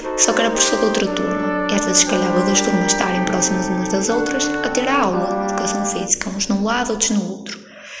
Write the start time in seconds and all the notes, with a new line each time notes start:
0.00 D#4 F#4 A4 C5
0.53 G4
1.03 F#3 D4 A4 D5
2.04 G3 G4 C5
2.54 A#4
3.04 C3 D#4 A4
4.06 D3 D4 F#4
4.59 C4
5.09 G3 A#3 D4 G4